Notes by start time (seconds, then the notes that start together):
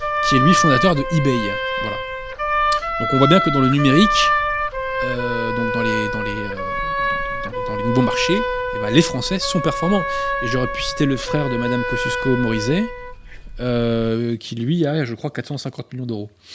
0.00 D5
0.94 C5
2.38 D5
2.81 E5
3.77 D5
4.72 C5
5.16 B4
6.55 C#5
7.52 B4
9.40 C#5
11.26 B4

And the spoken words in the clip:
qui est lui fondateur de eBay. Voilà. Donc on voit bien que dans le numérique, donc dans les, nouveaux marchés, eh ben les Français sont performants. Et j'aurais pu citer le frère de Madame Kosciusko-Morizet, euh, qui lui a, je crois, 450 millions d'euros.